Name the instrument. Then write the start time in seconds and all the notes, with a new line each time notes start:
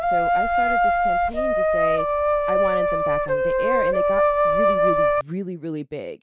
flute
0.00 F5
1.33 D#5
1.97 D5
3.28 C5
3.92 D5